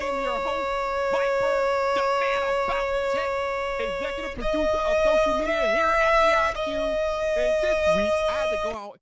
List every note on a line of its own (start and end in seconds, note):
0.00 4.35 C#5
4.41 5.45 D#5
5.45 6.54 E5
6.55 8.73 D#5